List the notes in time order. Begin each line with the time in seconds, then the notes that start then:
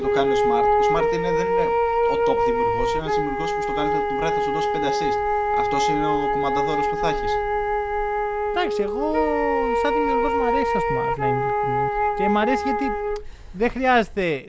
0.00 G#4
0.98 A#4
3.05 G#4
9.12 A#4
11.17 G#4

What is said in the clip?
το κάνει ο Smart, ο Smart είναι, δεν είναι ο top δημιουργός. Είναι ένας δημιουργός που στο καλύτερο του βράδυ θα σου δώσει 5 assist. Αυτός είναι ο κουμανταδόρος που θα έχεις. Εντάξει, εγώ σαν δημιουργός μου αρέσει ο Smart να είμαι ειλικρινής. Και μου αρέσει γιατί δεν χρειάζεται